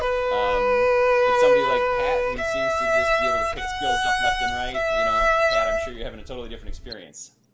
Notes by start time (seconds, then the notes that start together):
0.00 B4
2.37 E5
3.56 F#5
4.73 E5